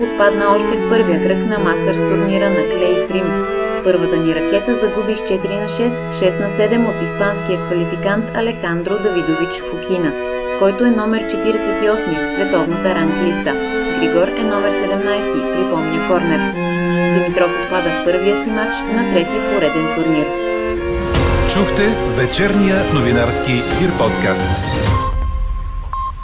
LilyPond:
<<
  \new Staff \with { instrumentName = "violin" } { \time 4/4 \tempo 4 = 78 a'2 b'4 c''8 d''8 | e''4 dis''2 e''4~ | e''2.~ e''8 fis''8~ | fis''8 dis''2 e''4 fis''8~ |
fis''8 e''8 fis''16 g''16 fis''4 d''4 dis''8~ | dis''8 f''8 g''8 gis''4 g''4 f''8 | g''8 f''2~ f''8 cis''4~ | cis''4 dis''4 f''4 fis''4 | }
  \new Staff \with { instrumentName = "violin" } { \time 4/4 e'4 fis'8 a'4 gis'8 a'4 | b'1~ | b'2.~ b'8 cis''8~ | cis''8 b'2 a'4.~ |
a'8 b'4 a'4 g'4.~ | g'8 gis'8 ais'8 c''4 cis''8 dis''8 gis'8 | ais'4 c''8 cis''8 c''4 ais'4~ | ais'4 gis'2 ais'4 | }
  \new Staff \with { instrumentName = "viola" } { \time 4/4 cis'2 e'4. fis'8 | g'4 fis'8 e'8 fis'16 gis'16 a'8 gis'4~ | gis'2.~ gis'8 fis'8~ | fis'2~ fis'8 e'4 d'8 |
cis'8 d'4 c'4 d'4 c'8~ | c'4. f'4. dis'8 cis'8~ | cis'4 c'8 ais8 f'2 | fis'4 dis'4 cis'2 | }
  \new Staff \with { instrumentName = "cello" } { \time 4/4 a8 gis8 fis4 e4 a4 | g8 a8 b2 e4~ | e2.~ e8 ais8~ | ais8 b2 cis'4 d'8~ |
d'8 g4 a4 b4 c'8~ | c'8 gis8 g8 f4 ais8 c'8 cis'8 | ais8 g8 a8 ais4 a8 ais4~ | ais4 c'4 cis'4 fis4 | }
>>